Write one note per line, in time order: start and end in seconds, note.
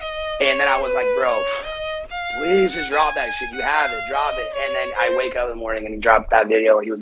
0.00 0.41 D#5
0.41 0.82 C#5
0.82 1.23 B4
1.23 1.63 C#5
1.63 2.04 D#5
2.10 2.70 F5
2.70 2.90 F#5
2.90 3.52 G#5
3.52 3.71 F#5
3.71 4.13 F5
4.13 4.53 D#5
4.53 4.94 C#5
4.94 5.36 C5